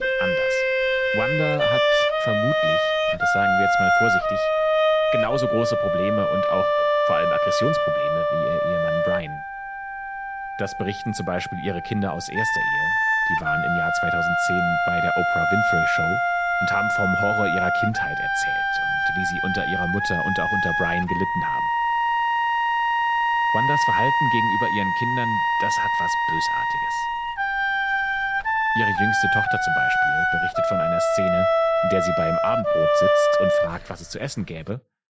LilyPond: \new Staff \with { instrumentName = "clarinet" } { \time 4/4 \tempo 4 = 57 c''4. d''8 dis''4 f''4 | dis''4 d''2.~ | d''8. g''2. a''16~ | a''8. f''2.~ f''16~ |
f''4 g''2 gis''4 | ais''1~ | ais''2 g''4 a''8 g''8 | fis''4 e''2 d''4 | }